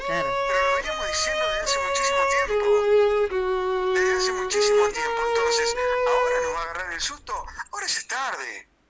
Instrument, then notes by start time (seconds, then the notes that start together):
violin
0.00 C#5
0.84 D#5
1.66 C#5
2.47 G#4
3.30 F#4
4.51 G#4
4.93 A#4
5.75 B4